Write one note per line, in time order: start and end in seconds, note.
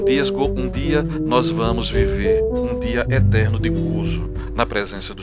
0.00 0.56 G3
0.56 0.83 F#3
0.83 1.10 E3
1.10 1.36 D#3
1.36 1.64 E3
1.64 1.92 F#3
1.92 2.20 G3
2.22 2.50 A3
2.50 3.06 B3
3.06 3.59 B2
3.59 4.15 E3